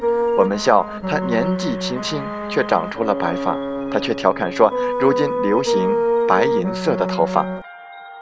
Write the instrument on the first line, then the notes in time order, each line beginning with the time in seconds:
bassoon
0.00 A#3
0.51 G#3
1.01 F#3
1.94 G#3
2.93 C#3
4.69 B3
5.64 A#3
6.62 F#3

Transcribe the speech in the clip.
我们笑他年纪轻轻却长出了白发，他却调侃说：“如今流行白银色的头发。”